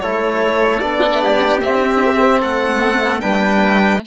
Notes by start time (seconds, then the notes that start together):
0.00 A3 E4 A4 C#5
0.80 B3 D4 D5
1.22 G4
1.61 C4 E5
2.40 A3 A4 F#5
3.20 G3 D4 B4 G5